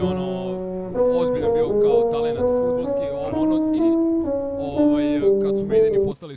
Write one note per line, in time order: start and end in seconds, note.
0.00 0.94 F#3
0.94 1.41 B3
1.42 1.66 A#3
1.68 1.89 G#3
1.89 2.36 A#3
2.37 2.83 B3
2.83 3.31 C#4
3.31 3.78 D#4
3.78 4.24 E4
4.24 4.71 C#4
4.75 5.20 D4
5.20 5.68 G3
5.69 5.90 A3
5.90 6.12 G3